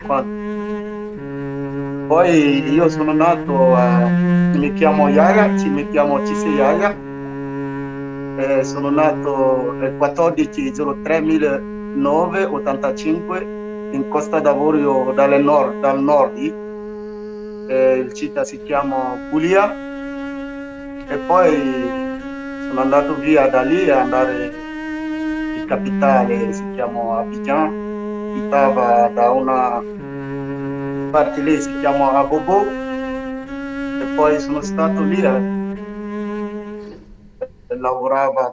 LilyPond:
\new Staff \with { instrumentName = "cello" } { \time 4/4 \tempo 4 = 52 gis4 cis4 dis4 f4 | g4 gis4 cis2~ | cis4 gis2.~ | gis1~ |
gis16 cis'2 c'4 cis'8.~ | cis'16 d'4 dis'4 g4 gis8.~ | gis2 cis4 cis'4 | c'4 cis'4 g4 gis4 | }